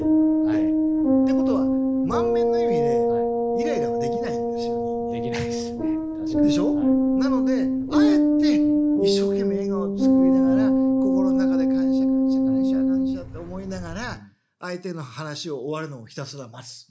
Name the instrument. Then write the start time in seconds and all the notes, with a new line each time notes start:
tuba
0.00 D#4
1.03 C4
2.10 A#3
5.79 D#4
6.33 D4
6.80 C4
7.91 D4
8.96 G3
9.98 C4